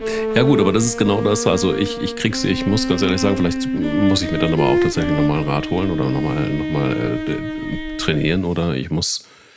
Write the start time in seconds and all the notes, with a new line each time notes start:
0.00 A3
0.76 A#3
2.30 C4
3.81 D4
4.20 D#4
4.56 F4
4.94 D4
5.33 D#4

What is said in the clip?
Ja gut, aber das ist genau das. Also ich, ich krieg's, ich muss ganz ehrlich sagen, vielleicht muss ich mir dann aber auch tatsächlich nochmal ein Rad holen oder nochmal noch mal, äh, trainieren oder ich muss